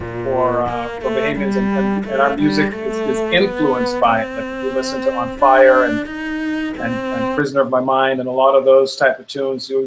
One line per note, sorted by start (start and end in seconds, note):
0.00 0.66 A#2
0.67 1.01 A#3
1.01 1.35 A3
1.36 2.03 G3
2.04 2.38 A3
2.38 2.71 G3
2.71 3.38 A3
3.38 4.04 B3
4.04 5.38 C4
5.39 6.06 D4
6.06 6.73 D#4
6.77 7.40 C4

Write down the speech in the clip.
for uh, for Bahamians, and, and, and our music is, is influenced by it. Like if you listen to On Fire and and, and Prisoner of My Mind and a lot of those type of tunes, you,